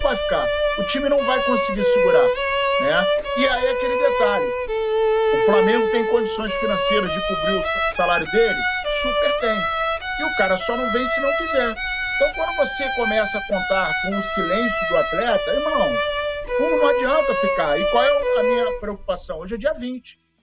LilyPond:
\new Staff \with { instrumentName = "violin" } { \time 4/4 \tempo 4 = 102 d''2 cis''4 b'4 | cis''4 d''8 cis''8 b'2 | a'2. cis''4 | dis''4 e''8 gis''8 fis''4 d''4 |
e''4 fis''4 e''2 | fis''4 g''2 fis''4 | e''2 d''2 | b'4 cis''4 d''4 b'4 | }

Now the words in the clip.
vai ficar. O time não vai conseguir segurar. Né? E aí aquele detalhe. O Flamengo tem condições financeiras de cobrir o salário dele? Super tem. E o cara só não vem se não quiser. Então, quando você começa a contar com o silêncio do atleta, irmão, não, não adianta ficar. E qual é a minha preocupação? Hoje é dia 20.